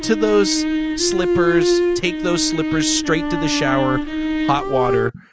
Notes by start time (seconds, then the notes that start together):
0.00 D#4
0.98 F4
2.04 D#4
3.04 D4
4.06 D#4
4.59 G4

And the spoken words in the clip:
to those slippers, take those slippers straight to the shower, hot water,